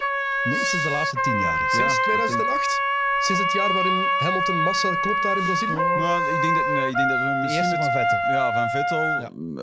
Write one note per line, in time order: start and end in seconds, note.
0.00 1.14 C#5
1.15 2.30 C5
2.30 5.76 C#5
5.77 6.92 C5
6.93 9.23 F5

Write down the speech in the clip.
Minstens de laatste tien jaar is. Ja, Sinds dat 2008? Sinds het jaar waarin Hamilton massa klopt daar in Brazilië? Maar ik denk dat, nee, ik denk dat we De misschien eerste met, van Vettel. Ja, van Vettel. Ja.